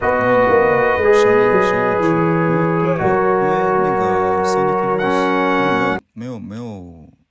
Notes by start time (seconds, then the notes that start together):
0.00 B3 F#4 B4 D#5
0.49 A#3
0.97 G#3 G#4
1.51 F#3
1.99 E3 C#5
2.98 F#3 F#4 A#4
4.98 C#4 F#5